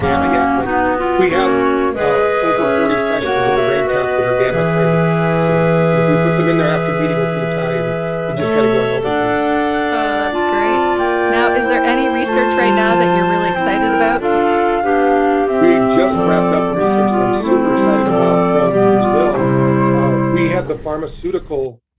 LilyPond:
<<
  \new Staff \with { instrumentName = "flute" } { \time 4/4 \tempo 4 = 93 fis'2 cis''4 dis''4 | e''4 fis''8 e''8 dis''4 e''4~ | e''1~ | e''2 fis''2 |
a''4 g''2 a''4~ | a''4 g''4 f''2 | e''4 d''2 c''4 | d''2 c''2 | }
  \new Staff \with { instrumentName = "clarinet" } { \time 4/4 cis'4 dis'8 f'8 fis'4 b'4~ | b'8 cis''4. b'2~ | b'1~ | b'4 cis''4 d''2~ |
d''2 c''2~ | c''4. ais'8 a'4 g'4~ | g'4 a'4 g'8 f'8 e'4 | a'4 g'8 f'8 e'2 | }
  \new Staff \with { instrumentName = "clarinet" } { \time 4/4 ais4 b4 cis'4 gis'4~ | gis'4 fis'2 gis'4~ | gis'1~ | gis'4 a'2. |
f'2 e'4 f'4~ | f'4 e'4 f'4 d'4 | c'2 b4 c'4~ | c'4 b4 g2 | }
  \new Staff \with { instrumentName = "double bass" } { \time 4/4 fis4 b4 ais4 gis4 | cis'4 ais4 b4 e4~ | e1~ | e4 a4 d'2~ |
d'8 c'8 ais2 a8 g8 | f4 c'4 d'4 b4 | c'4 f4 g4 a8 g8 | f4 g4 c2 | }
>>